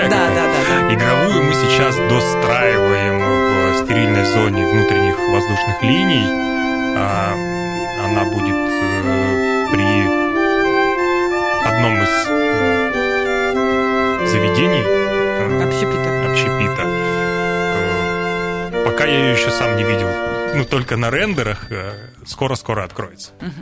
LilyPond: <<
  \new Staff \with { instrumentName = "violin" } { \time 4/4 \tempo 4 = 93 c''4. d''8 e''4 d''4~ | d''4 e''4 f''4 g''4 | a''4 g''2 a''4~ | a''4. ais''8 a''2 |
g''4 a''4. g''8 f''4 | g''8 f''8 e''4 d''2 | e''2 f''2~ | f''4 d''2. | }
  \new Staff \with { instrumentName = "trumpet" } { \time 4/4 g'4 a'8 b'8 c''2 | b'4 c''4 b'4 c''4~ | c''1~ | c''4 d''4 e''4 d''4~ |
d''8 c''4 d''8 e''4 d''4~ | d''4 c''2 b'4 | c''1~ | c''4 ais'2. | }
  \new Staff \with { instrumentName = "horn" } { \time 4/4 e'4 f'4 g'4 a'4 | g'2 f'4 g'4 | f'4 e'2 f'4~ | f'2 g'4 f'4 |
g'4 f'4 e'4 a'4 | g'2 a'4 g'4~ | g'2 a'2~ | a'4 f'2. | }
  \new Staff \with { instrumentName = "tuba" } { \time 4/4 c'4 f4 c4 f4 | g4 c'4 d'4 e'4 | f'4 c'2 f4 | f'8 e'8 d'4 c'4 d'4 |
e'4 f'4 cis'4 d'8 c'8 | b4 c'4 f4 g4 | c2 f2~ | f4 ais2. | }
>>